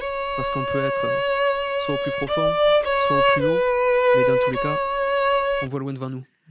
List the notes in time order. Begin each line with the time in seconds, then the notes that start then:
0.00 C#5
2.27 D5
2.84 C#5
3.39 B4
4.53 C#5